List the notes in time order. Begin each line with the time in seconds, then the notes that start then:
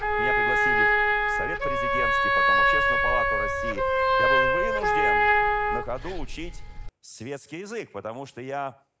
0.00 G#4
1.59 C#5
3.76 C5
4.81 G#4